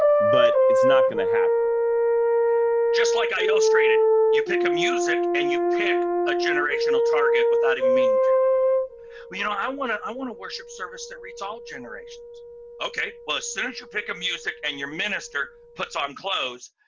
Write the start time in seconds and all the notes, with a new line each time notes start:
0.00 D5
0.54 C5
1.14 A#4
3.36 A4
4.46 F4
6.70 A#4
7.79 C5
8.89 A#4